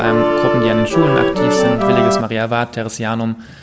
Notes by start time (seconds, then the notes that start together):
0.00 D3 F4 A4 D5
0.89 E3 E4 G4 C#5
1.33 F#3 D4 A4 D5
1.55 C4
1.76 G3 A#3 G4 E5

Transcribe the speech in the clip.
allem Gruppen, die an den Schulen aktiv sind, Williges Mariavat, Theresianum,